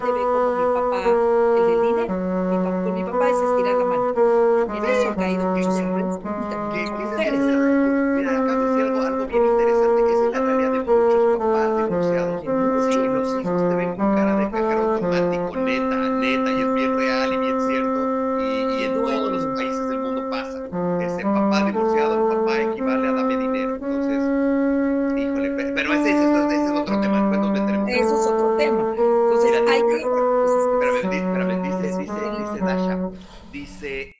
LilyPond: \new Staff \with { instrumentName = "bassoon" } { \time 4/4 \tempo 4 = 58 b4 ais4 fis4 b4 | ais8 gis8 fis4 gis4 cis'4 | c'4 ais4 c'8 ais8 a8 f8 | c'4 f8 g8 a8 f8 c'4~ |
c'1 | f8 g8 a4 c'4 cis'4~ | cis'4 d'4 g4 a4 | ais4 b4 fis4 gis8 fis8 | }